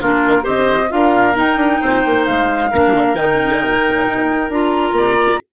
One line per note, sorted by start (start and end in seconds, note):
0.00 0.44 A#3
0.00 0.42 D4
0.00 0.43 F4
0.00 0.45 A#4
0.42 0.90 C4
0.42 0.87 G4
0.42 0.88 C5
0.42 0.91 D#5
0.89 1.36 D4
0.89 1.34 F4
0.89 1.80 A#4
0.89 1.36 F5
1.34 2.69 D#4
1.34 1.56 D#4
1.34 2.25 G5
1.56 1.78 D4
1.80 2.04 C4
1.80 2.70 C5
2.05 2.27 A#3
2.25 2.72 G#3
2.25 3.15 F5
2.70 3.17 A#3
2.70 3.17 D4
2.70 4.95 A#4
3.15 4.07 D#3
3.15 4.51 D#4
3.15 4.50 G5
4.07 4.49 D#4
4.49 4.91 D4
4.49 5.40 F4
4.49 5.40 A#5
4.91 5.37 A#3
4.91 5.40 D5